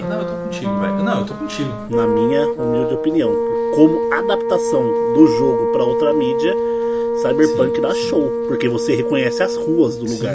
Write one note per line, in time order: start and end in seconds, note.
0.00 0.62 F3
0.62 1.26 G3
1.27 1.90 G#3
1.90 2.55 A#3
2.55 3.19 D#3
3.21 10.29 A#3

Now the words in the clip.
É, Não, eu tô contigo, velho. Não, eu tô contigo. Na minha humilde opinião. Como adaptação do jogo para outra mídia, Cyberpunk Sim, dá sim. show, porque você reconhece as ruas do lugar.